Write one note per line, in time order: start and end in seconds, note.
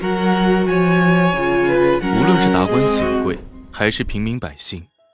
0.00 0.66 F#3
0.00 1.33 F#4
0.00 0.67 A#4
0.00 0.66 F#5
0.66 1.32 F3
0.66 1.68 C#5
0.66 1.99 G#5
1.32 1.99 C#3
1.32 2.01 F4
1.68 2.02 B4
1.99 2.65 F#3
1.99 2.67 C#4
1.99 2.66 A#4
1.99 2.63 F#5
2.63 3.32 G#3
2.63 3.34 C4
2.63 2.99 G#4
2.63 3.30 D#5
3.00 3.33 F#4